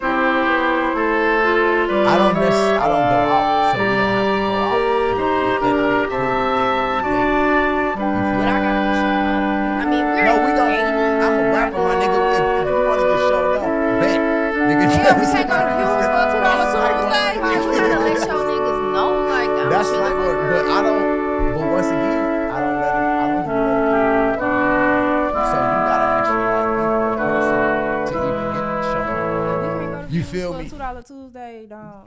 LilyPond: <<
  \new Staff \with { instrumentName = "flute" } { \time 4/4 \tempo 4 = 64 c''2 d''8 e''8 f''8 g''8 | ais''2~ ais''8 a''4.~ | a''8 g''2 fis''4 e''8~ | e''8 fis''4 d''4 e''4 fis''8~ |
fis''8 e''4 d''4 cis''4 d''8~ | d''2. e''4 | fis''4 e''4 d''2 | cis''4 b'2 cis''4 | }
  \new Staff \with { instrumentName = "oboe" } { \time 4/4 g'4 a'4 b'8 cis''8 d''4~ | d''4. c''8 ais'8 e''4 d''8~ | d''8 b'2 a'4.~ | a'8 cis''4 b'4 a'4.~ |
a'8 b'2 a'4.~ | a'1~ | a'4. g'8 fis'4 e'4~ | e'4 fis'4 e'2 | }
  \new Staff \with { instrumentName = "clarinet" } { \time 4/4 e'4. f'4 g'8 a'4 | g'2.~ g'8 fis'8~ | fis'8 d'2. cis'8~ | cis'8 fis'2 e'4 d'8 |
cis'8 b2 e'4 fis'8~ | fis'2. e'4 | d'4 cis'4 d'4 b4 | a2 gis4 e4 | }
  \new Staff \with { instrumentName = "bassoon" } { \time 4/4 c'8 b8 a4 g4 d4 | g4 ais8 dis'8 d'8 c'4 d'8~ | d'8 g2 d'4 a8~ | a8 ais4 b4 cis'4 d'8~ |
d'8 gis2 a4 d8~ | d2 d'4 cis'4 | d'4 a4 b4 gis4 | a4 d4 e4 a,4 | }
>>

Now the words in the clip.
That's what I like. I feel like if I don't necess- I don't go out, so we don't have to go out for No, that to be a over here- proven thing that we dating. You feel? But I gotta be shown off. You, I mean, we're No, we gon' dating. I'm a rapper, gotta- my nigga. If if you want to get showed off, bet, nigga. yeah, we can't go to views for a two dollar That's like Tuesday. Like, we gotta gotta let your niggas know, like I'm That's chilling like with work, girl. but I don't. But once again, I don't let a, I don't even let a female know I do music. Right. So you gotta actually like me for a person to even get shown off. If we can't go to You views feel for me? a two dollar Tuesday, don't.